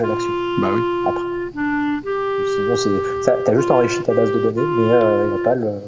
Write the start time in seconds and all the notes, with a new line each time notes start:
0.00 F4
1.52 D4
2.03 G4
3.54 F4
4.06 G4
4.53 F4